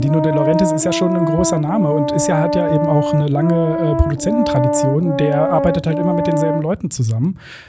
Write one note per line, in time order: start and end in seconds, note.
0.00 0.80 D#4
0.80 1.63 E4
1.66 3.32 D4
3.32 4.16 E4
4.16 4.98 D4
4.98 5.82 C#4
5.82 6.66 D4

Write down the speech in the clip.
Dino De Laurentiis ist ja schon ein großer Name und ist ja, hat ja eben auch eine lange äh, Produzententradition. Der arbeitet halt immer mit denselben Leuten zusammen.